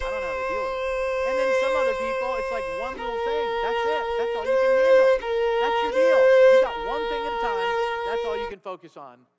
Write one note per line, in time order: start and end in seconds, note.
0.00 2.95 C5
2.97 4.44 A#4
4.44 5.19 C5
5.21 5.92 A#4
5.92 6.65 C5
6.65 8.50 A#4